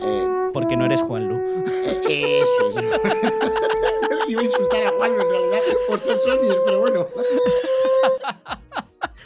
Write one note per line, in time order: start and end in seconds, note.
0.00 0.55 F#4
0.55 1.09 E4
1.09 2.18 F#4
2.19 2.71 B4
2.71 4.34 A4
4.35 5.99 B4
6.00 7.10 C5
7.11 7.64 B4
7.64 8.18 C5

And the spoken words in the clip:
eh, Porque no eres Juanlu. eh, eso es. Iba a insultar a Juan en realidad por ser Sony, pero bueno.